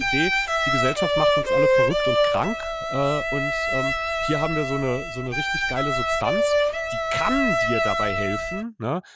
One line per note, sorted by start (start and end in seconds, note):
0.00 0.47 G5
0.47 0.95 E5
0.95 1.43 D5
1.45 1.90 C5
1.90 2.38 D5
2.43 5.30 E5
5.30 5.75 G5
5.75 6.23 E5
6.24 6.72 D5
6.72 8.63 E5